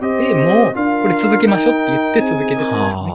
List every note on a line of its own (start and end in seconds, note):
0.00 0.73 C4
0.00 0.73 G4
0.00 0.74 C5
0.00 0.75 D#5
0.73 1.48 D4
0.73 1.46 F4
0.73 2.20 A#4
0.73 1.47 F5
1.46 2.92 D#4
1.46 2.18 D#4
1.46 2.20 G5
2.18 2.91 C4
2.18 2.55 G#4
2.18 2.93 G#5
2.55 2.92 A#4